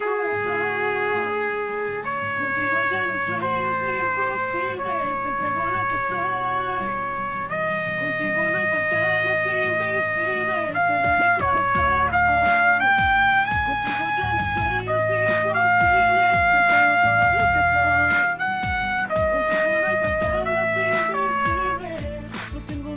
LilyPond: \new Staff \with { instrumentName = "trumpet" } { \time 4/4 \tempo 4 = 88 gis'2. cis''4~ | cis''4 c''2 cis''4~ | cis''2. dis''4~ | dis''2.~ dis''8. f''16~ |
f''8. cis''4 f''4 g''4 gis''16~ | gis''4.~ gis''16 dis''4 f''4~ f''16~ | f''2. fis''4 | dis''2 e''4 cis''4 | }